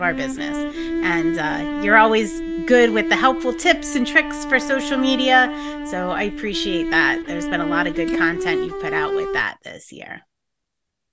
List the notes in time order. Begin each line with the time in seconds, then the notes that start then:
0.00 C4
0.37 D4
0.74 E4
1.42 D4
2.18 E4
3.62 D4
6.52 E4
7.26 D4
7.94 E4
8.32 F#4
8.69 G4